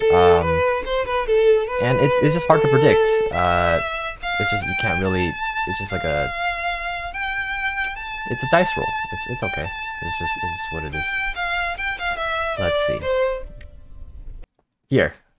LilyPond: \new Staff \with { instrumentName = "violin" } { \time 4/4 \tempo 4 = 143 a'4 b'4 c''8 b'8 a'4 | b'2 a'2 | e''2 f''4 g''4 | a''2 f''2~ |
f''4 g''2 a''4~ | a''2~ a''8 g''8 a''4~ | a''2 g''4 f''4 | g''8 f''8 e''4 d''4 c''4 | }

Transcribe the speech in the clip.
Um, and it, it's just hard to predict. Uh, it's just you can't really. It's just like a. It's a dice roll. It's it's okay. It's just it's just what it is. Let's see here.